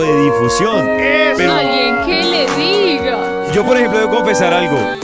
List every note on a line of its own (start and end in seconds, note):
0.00 0.71 A#3
0.00 0.68 F4
0.00 0.69 A#4
0.00 0.70 C#5
0.70 1.39 C4
0.70 1.39 D#4
0.70 2.07 G#4
0.70 1.37 D#5
1.37 3.60 C#4
1.37 2.09 C#4
1.37 2.06 F5
2.07 3.61 F#3
2.07 3.61 A#4
2.07 4.29 F#5
3.60 4.95 B3
3.60 4.95 D4
3.60 4.95 B4
4.29 4.95 G5